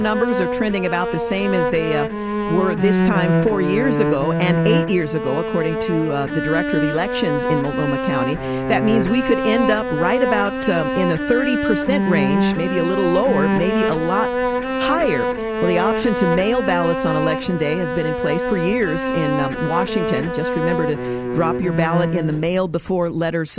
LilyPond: \new Staff \with { instrumentName = "cello" } { \time 4/4 \tempo 4 = 86 b4 ais4 b8 a8 gis4 | fis8 e8 d4 e4 a4~ | a4 d'4 b4 c'4 | c4 c'4 b4 c'4 |
d'4 g4 c'4 g8 a8 | b4 c'8 b8 a4 b8 c'8~ | c'4 b2 c'4 | b8 a8 b4 b,4 e4 | }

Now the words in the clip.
numbers are trending about the same as they uh, were this time four years ago and eight years ago, according to uh, the director of elections in Multnomah County. That means we could end up right about um, in the 30% range, maybe a little lower, maybe a lot higher. Well, the option to mail ballots on election day has been in place for years in um, Washington. Just remember to drop your ballot in the mail before letters